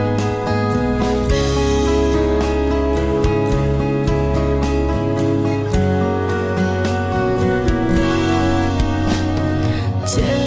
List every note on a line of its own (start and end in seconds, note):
0.00 7.09 G#4
7.09 7.64 F#4
7.64 8.73 E4
8.73 9.80 D#4